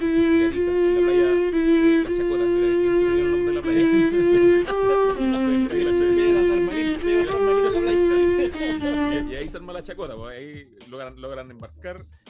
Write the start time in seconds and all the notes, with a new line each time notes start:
0.00 E4
0.53 F4
1.52 E4
2.07 F4
3.64 E4
4.11 F4
4.67 G4
5.15 C4
5.71 F4
6.70 D#4
7.02 F4
7.26 G4
7.73 F4
8.54 D#4
8.79 D4